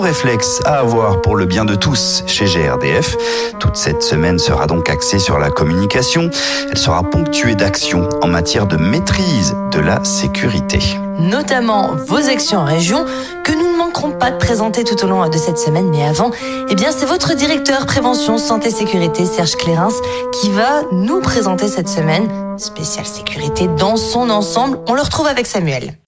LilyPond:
\new Staff \with { instrumentName = "bassoon" } { \time 4/4 \tempo 4 = 77 b4 ais4 fis4 b4 | ais8 gis8 ais4 b2 | cis'4 d'4 d4 g4~ | g2. c'8 d'8 |
e'8 c'8 f'4 f4 ais4~ | ais4 c'4 cis'4 d'4 | a4 b2 c'4 | g4 gis4 a4 e4 | }